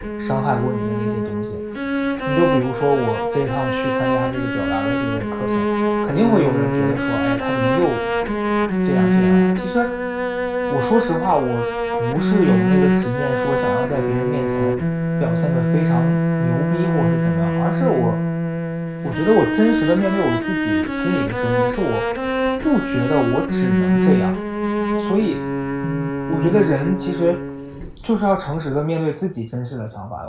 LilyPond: \new Staff \with { instrumentName = "cello" } { \time 4/4 \tempo 4 = 69 gis2 cis'8 c'8 ais4 | c'4 cis'4 gis4 cis4 | cis'8 c'8 ais8 gis8 fis4 b4~ | b4 ais4 fis4 b4 |
b,4 e2.~ | e2 dis'4 e'8 dis'8 | cis'8 b8 ais8 c'8 cis'4 fis4 | gis4 cis2. | }